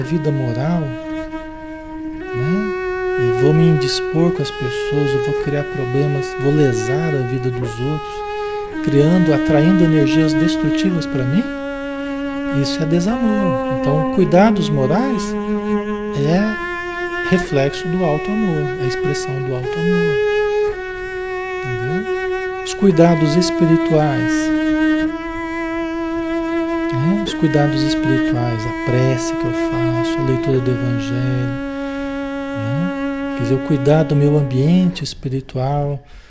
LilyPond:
\new Staff \with { instrumentName = "cello" } { \time 4/4 \tempo 4 = 55 dis'2 fis'2 | gis'4 fis'2 gis'4 | dis'2 cis'2 | c'4 gis2 f'4 |
fis'2 gis'4 fis'4~ | fis'4 e'4 dis'4 e'4~ | e'4 dis'4 e'2 | cis'1 | }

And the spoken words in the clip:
vida moral, né? Eu vou me indispor com as pessoas, eu vou criar problemas, vou lesar a vida dos outros, criando, atraindo energias destrutivas para mim. Isso é desamor. Então, cuidados morais é reflexo do alto amor, é expressão do alto amor. Entendeu? Os cuidados espirituais. Né? Os cuidados espirituais, a prece que eu faço, a leitura do Evangelho, né? Quer dizer, o cuidar do meu ambiente espiritual